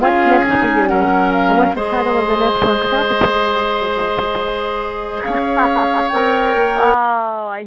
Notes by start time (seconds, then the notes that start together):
0.00 C#4 F4 G#4 F5
0.45 D#4 G#5
0.87 F#3 C#4 A#4 F#5
1.32 F5
1.74 G#3 G#4 C5 D#5
5.22 C#4 C#5 F5
6.08 C4 A#4 G5
6.54 A#3